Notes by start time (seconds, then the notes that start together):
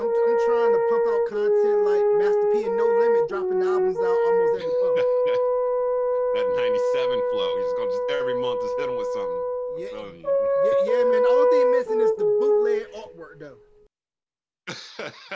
0.00 A#4
1.31 G#4
2.63 A#4
3.29 F#4
3.95 A#4
4.60 B4
10.23 C#5
10.87 B4
11.86 A4
12.17 G#4